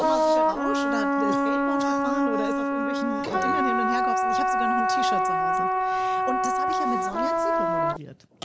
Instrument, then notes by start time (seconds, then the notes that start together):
trombone
0.00 D#4
0.54 C#4
3.33 F#4
7.14 E4